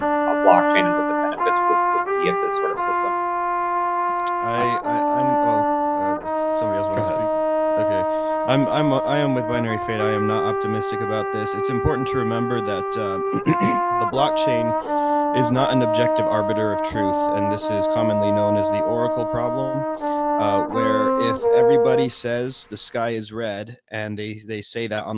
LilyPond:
\new Staff \with { instrumentName = "trombone" } { \time 4/4 \tempo 4 = 87 d'2 f'4 g'4 | f'2. d'4~ | d'4 dis'2.~ | dis'2 f'8 g'4.~ |
g'2.~ g'8 f'8~ | f'8 dis'4 d'4 dis'4.~ | dis'8 d'4 dis'2~ dis'8~ | dis'4 d'4 c'4 ais4 | }